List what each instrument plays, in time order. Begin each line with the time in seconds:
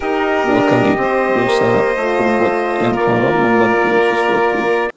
0.00 bassoon D#4, horn G4, violin A#4, trumpet D#5
0.47 bassoon D4
0.97 bassoon C4, violin C5
1.46 bassoon A#3
1.95 bassoon A3, horn F4
2.92 bassoon A#3, violin A#4, trumpet D5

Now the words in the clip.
Dua kali dosa berbuat yang haram membantu sesuatu